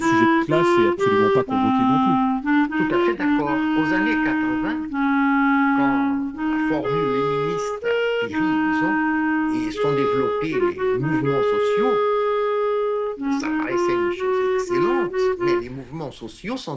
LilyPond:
\new Staff \with { instrumentName = "clarinet" } { \time 4/4 \tempo 4 = 123 e'4 f'4 g'4 c'4~ | c'4 d'8 dis'8 f'8 d'8 dis'4~ | dis'2 cis'2~ | cis'4 dis'4 gis'2 |
ais'4 dis'2. | gis'4. fis'16 f'16 fis'8 dis'8 gis'4~ | gis'2. cis'8 dis'8 | f'4 fis'4 f'4 fis'8 f'8 | }